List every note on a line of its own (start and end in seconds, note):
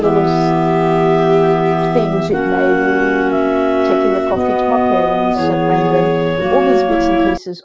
0.00 2.29 E3
0.00 2.30 B3
0.00 2.31 G4
0.00 2.30 E5
2.29 4.33 A#3
2.29 4.33 C#4
2.29 5.37 F#4
2.29 3.31 F#5
3.31 4.32 E5
4.33 6.37 B3
4.33 5.36 B3
4.33 5.35 D#5
5.35 6.37 E3
5.35 6.38 G#4
5.35 7.37 C#5
6.38 7.37 F#3
6.38 7.37 A#3
6.38 6.88 F#4
6.88 7.37 E4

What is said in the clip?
little things it may be, taking a coffee to my parents at random, all these bits and pieces